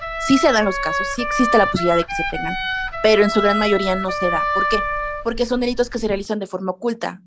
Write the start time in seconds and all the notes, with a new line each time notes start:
0.00 E5
0.59 C#5
1.18 D5
1.75 E5
2.08 G5
2.33 F#5
2.92 E5
4.07 D5